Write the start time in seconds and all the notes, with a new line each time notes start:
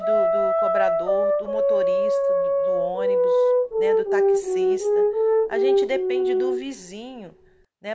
0.00 E5
1.06 D5
1.45 C#5
2.94 B4
3.70 A4
4.05 G4
4.42 F#4
4.79 G#4
5.12 A4
5.51 G4
5.90 F#4